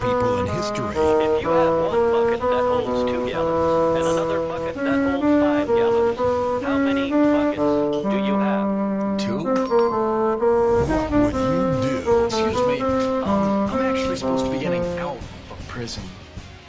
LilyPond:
\new Staff \with { instrumentName = "bassoon" } { \time 4/4 \tempo 4 = 127 b4 gis4 dis4 e4 | ais4 b4 b,4 e4~ | e2 cis'4 d'4 | ais4 b4 cis'4 d'4 |
d4 g2. | c'8 ais8 a4 ais4 dis'8 d'8 | c'4. ais8 a8 b8 c'4 | g4 c'4 c4 f4 | }